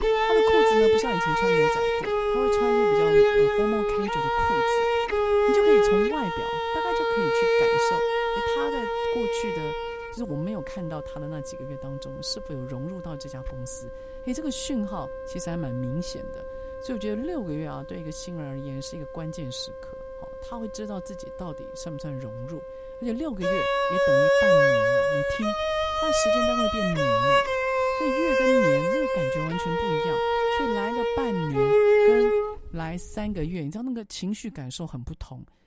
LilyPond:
\new Staff \with { instrumentName = "violin" } { \time 4/4 \tempo 4 = 59 a'4 ais'4 gis'2 | ais'4 gis'4 ais'2~ | ais'2 c''2~ | c''1~ |
c''1~ | c''2. cis''4~ | cis''4 dis''4. cis''8 c''4~ | c''4 ais'2 gis'4 | }